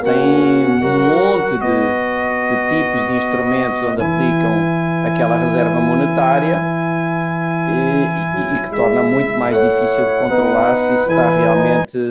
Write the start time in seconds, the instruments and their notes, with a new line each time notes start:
0.00 tuba A#3, trombone C#4, horn F#4, trumpet F#5
0.81 tuba F#3, trombone F#4, horn A#4
1.60 tuba B3, horn B4, trumpet D#5
3.98 tuba E3, trombone E4, trumpet G#5
8.32 tuba F#3
8.70 tuba G#3, trumpet E5
9.49 tuba A3, horn C#5, trumpet F#5
10.28 tuba B3, trombone D#4, horn B4
11.06 tuba E3, trombone E4, trumpet G#5
11.50 trombone D#4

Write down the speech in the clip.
têm um monte de, de tipos de instrumentos onde aplicam aquela reserva monetária e, e- e que torna muito mais difícil de controlar se está realmente,